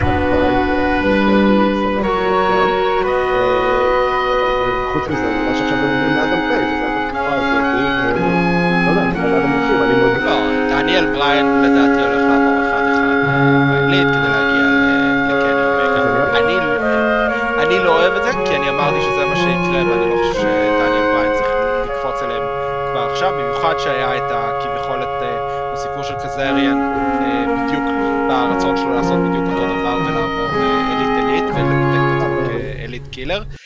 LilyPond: <<
  \new Staff \with { instrumentName = "oboe" } { \time 4/4 \tempo 4 = 59 b'2 cis''4 dis''4~ | dis''4 fis''2 f''8 fis''8 | gis''4 fis''2 f''4~ | f''1~ |
f''2 gis''2 | fis''4. f''2~ f''8~ | f''1~ | f''4 dis''2 cis''4 | }
  \new Staff \with { instrumentName = "flute" } { \time 4/4 fis'4 b'4 ais'4 b'4~ | b'4 gis'2.~ | gis'4 ais'4 gis'2~ | gis'2. cis''4~ |
cis''8 dis''8 cis''2~ cis''8 ais'8 | c''4. cis''2~ cis''8~ | cis''2 gis'4 ais'4~ | ais'2 gis'2 | }
  \new Staff \with { instrumentName = "clarinet" } { \time 4/4 d'2 fis'2~ | fis'4 dis'2 cis'4~ | cis'8 c'8 cis'4 dis'4 cis'4~ | cis'2. gis'4 |
ais'8 c''8 ais'4 gis'8 fis'8 f'4 | dis'4 gis'2.~ | gis'2 cis'2~ | cis'2 c'4 f'4 | }
  \new Staff \with { instrumentName = "double bass" } { \time 4/4 b4 g4 fis4 b4~ | b4 c'2 cis'4 | f4 ais4 c'4 cis'4~ | cis'4 cis4 cis'4. c'8 |
ais8 a8 ais8 gis8 fis8 dis8 f8 fis8 | gis2 cis2~ | cis2 cis'8 c'8 ais8 gis8 | fis8 f8 fis8 dis8 gis4 cis4 | }
>>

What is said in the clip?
הלוואי, זה הפשיט שהייתי שמח לראות גם. אבל וחוץ מזה, נראה שעכשיו הם עוברים לאדם פייג', אז הייתה התקופה הזאת, ולא יודע, נראה לאן הם הולכים, אני מאוד... לא, דניאל בריין לדעתי הולך לעבור אחד אחד אה, בעילית כדי להגיע לקני אומגה. אני- אני, אני לא אוהב את זה, כי אני אמרתי שזה מה שיקרה, ואני לא חושב שדניאל בריין צריך לקפוץ אליהם כבר עכשיו, במיוחד שהיה את כביכול את אה, הסיפור של קזריאן, בדיוק ברצון שלו לעשות בדיוק אותו דבר ולעבור אליט אליט ולמתג את עצמו כ Elite Killer,